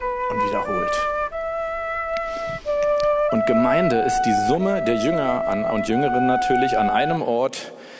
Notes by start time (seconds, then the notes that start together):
0.00 B4
0.64 D5
1.30 E5
2.64 D5
3.28 E5
3.91 F#5
4.58 E5
5.88 F#5